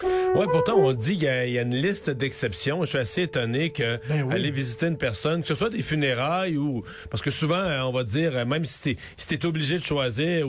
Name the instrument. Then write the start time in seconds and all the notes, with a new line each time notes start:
horn
0.02 F#4
0.46 B4
0.72 G4
0.95 A4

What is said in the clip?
Ouais, pourtant on dit qu'il y, a une liste d'exceptions. Je suis assez étonné que ben aller visiter une personne, que ce soit des funérailles ou parce que souvent on va dire même si t'es si t'es obligé de choisir